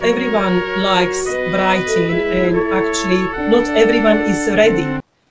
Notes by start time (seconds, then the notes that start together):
0.00 F#3 F#4 A#4 C#5
1.24 B3 B4 D#5
1.86 A3
2.08 G#3 E4 E5
2.51 A3 A4 C#5
3.33 D4 F#5
3.39 D4
4.62 D3 C4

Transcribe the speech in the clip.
everyone likes writing and actually not everyone is ready